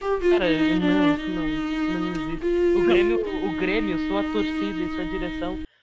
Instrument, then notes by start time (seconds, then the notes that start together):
viola
0.01 G4
0.21 F4
0.41 D#4
0.80 D4
1.17 D#4
2.42 F4
3.25 D#4